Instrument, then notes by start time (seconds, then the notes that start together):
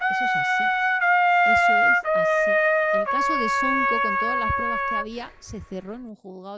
trumpet
0.00 F#5
1.00 F5
2.04 D#5
3.05 C#5